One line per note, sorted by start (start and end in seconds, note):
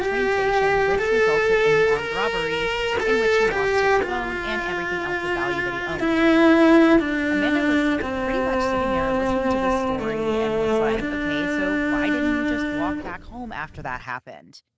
0.00 0.98 G4
0.98 1.96 A4
1.96 2.96 A#4
3.00 3.50 A4
3.50 4.00 G4
4.02 6.00 F4
6.00 7.00 E4
7.00 8.00 D4
8.01 9.99 C4
9.99 10.99 A3
11.00 13.00 D4